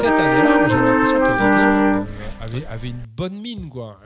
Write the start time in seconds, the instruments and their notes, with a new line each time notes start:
0.00 clarinet D#4, bassoon D#4, oboe G4, flute A#4
0.36 bassoon D4
0.68 bassoon C4, oboe A4, flute C5
1.19 oboe G4
1.37 bassoon G3, clarinet D4, flute A#4